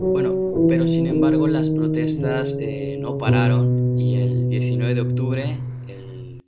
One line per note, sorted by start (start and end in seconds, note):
0.00 0.54 F#3
0.55 1.08 E3
1.10 2.16 D#3
2.16 3.23 C#3
3.26 5.40 B2